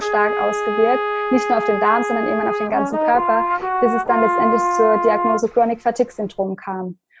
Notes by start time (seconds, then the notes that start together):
0.00 G#4
2.71 C#4
2.92 D#4
3.15 F4
3.60 F#4
4.08 F4